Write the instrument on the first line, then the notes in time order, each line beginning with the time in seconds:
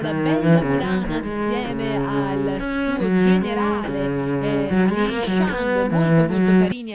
cello
0.01 D#3
0.43 E3
0.61 C#3
0.83 F#3
1.06 D#3
1.23 G#3
1.66 C#3
2.59 C#4
3.00 F#3
3.41 G#3
3.87 C#3
4.69 F#3
4.88 G#3
5.09 A#3
5.26 F#3
5.50 B3
5.90 E3
6.29 F#3